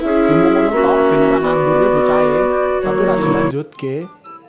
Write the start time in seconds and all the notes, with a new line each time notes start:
0.00 C#4 E4 G#4 E5
0.71 A#3 C#4 F#4
1.41 B3 D5
2.81 F#3 A#3 C#5
3.17 E4